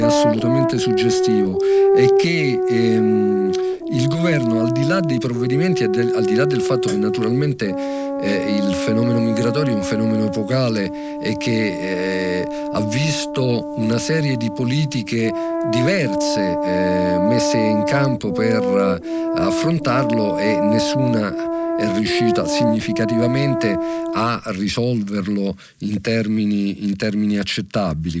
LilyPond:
\new Staff \with { instrumentName = "horn" } { \time 4/4 \tempo 4 = 79 d'8 e'8 fis'4 g'4 fis'4~ | fis'4 e'2 fis'4~ | fis'2 cis'2~ | cis'2 d'2~ |
d'1 | e'4 d'2. | b4 e'4 d'2 | e'4 f'8 d'8 e'2 | }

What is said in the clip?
assolutamente suggestivo e che ehm, il governo, al di là dei provvedimenti al di là del fatto che naturalmente eh, il fenomeno migratorio è un fenomeno epocale e che eh, ha visto una serie di politiche diverse eh, messe in campo per eh, affrontarlo e nessuna è riuscita significativamente a risolverlo in termini, in termini accettabili.